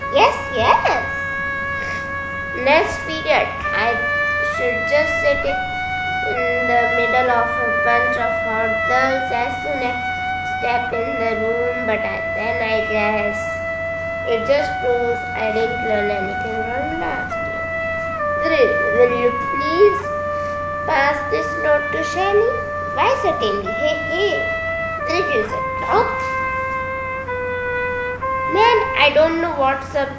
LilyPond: \new Staff \with { instrumentName = "trumpet" } { \time 4/4 \tempo 4 = 66 cis''1 | d''4 e''4 fis''4 e''4 | d''4 e''4 fis''2 | e''1 |
fis''2. e''4 | d''4 cis''4 d''2~ | d''2 e''4. d''8 | c''2 b'4 c''4 | }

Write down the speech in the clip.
Yes, yes. Next period, I should just sit in the middle of a bunch of hot girls as soon as step in the room, but then I guess it just proves I didn't learn anything from last year. Will you please pass this note to Shari? Why certainly? Hey, hey, there is a dog. Man, I don't know what's up